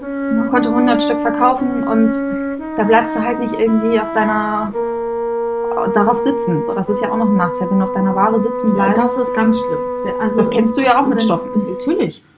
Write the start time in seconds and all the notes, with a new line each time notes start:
0.00 C#4
0.52 D4
1.55 C#4
2.58 D#4
3.65 E4
4.73 A#3
6.84 B3